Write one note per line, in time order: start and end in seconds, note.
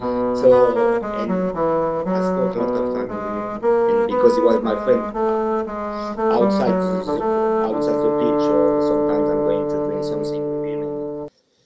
0.00 0.50 B2
0.50 0.74 B3
0.74 1.00 A#3
1.01 1.27 G#3
1.27 1.53 F#3
1.53 2.04 E3
2.05 2.55 F#3
2.55 3.06 B2
3.08 3.59 G#3
3.61 4.09 A#3
4.09 4.60 B3
4.63 5.13 G#3
5.13 5.64 A3
5.65 6.16 G#3
6.16 6.38 A3
6.38 6.64 G3
6.65 7.03 F#3
7.06 7.18 D3
7.18 7.70 A3
7.70 11.28 D3